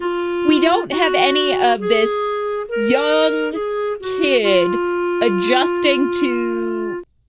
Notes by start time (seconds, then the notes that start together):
0.00 F4
0.89 F#4
1.78 G#4
2.68 A#4
3.53 G#4
3.99 F#4
4.40 F4